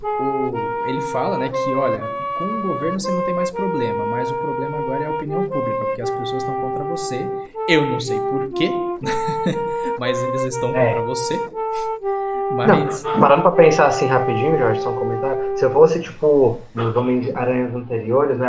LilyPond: \new Staff \with { instrumentName = "saxophone" } { \time 4/4 \tempo 4 = 120 gis'4 ais'2 c''4 | cis''2 c''4 ais'4~ | ais'2~ ais'8 g'8 c''4 | g'2. a'4 |
g'4 f'4 a'4 ais'4 | c''4 ais'2 a'4 | g'2 a'4 g'4~ | g'1 | }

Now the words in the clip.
O, ele fala, né, que olha, com o governo você não tem mais problema, mas o problema agora é a opinião pública, porque as pessoas estão contra você. Eu não sei porquê, mas eles estão É. contra você. Mas. Não, parando pra pensar assim rapidinho, Jorge, só um comentário. Se eu fosse, tipo, nos Homens-Aranhas anteriores, né?